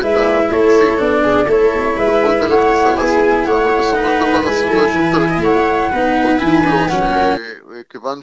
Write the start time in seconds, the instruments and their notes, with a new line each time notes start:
0.00 tuba G#3, cello E4, viola B4, flute E5
0.51 tuba A3, viola A4, flute C#5
0.97 tuba B3, cello D4, flute D5
1.22 viola G#4
1.46 tuba A3, cello E4, viola A4, flute C#5
1.96 tuba G#3, viola B4, flute E5
2.47 tuba A3, viola C#5, flute F#5
2.96 tuba B3, viola G#4, flute G#5
3.45 tuba A3, viola C#5, flute F#5
3.94 cello D#4, viola B4
4.43 tuba G#3, cello E4, flute G#5
4.68 tuba F#3, viola A4
4.92 tuba E3, viola B4
5.16 viola G#4
5.29 viola D#5
5.40 tuba A3, viola C#5, flute F#5
5.89 tuba B3, cello D#4, viola B4
6.38 tuba E3, cello E4, flute G#5
6.66 cello D#4
6.87 tuba F#3, cello C#4, flute F#5
7.14 viola A#4